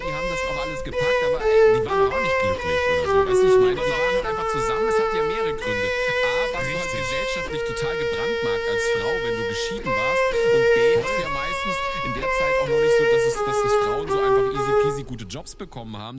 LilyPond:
\new Staff \with { instrumentName = "viola" } { \time 4/4 \tempo 4 = 128 c''2 b'4 a'4 | g'8 c''4 b'4 g'8 fis'4 | b'4 a'2. | b'2 c''2 |
ais'1~ | ais'4 c''4 ais'4. c''8 | cis''2 c''4 ais'4~ | ais'8 gis'4. g'4 gis'4 | }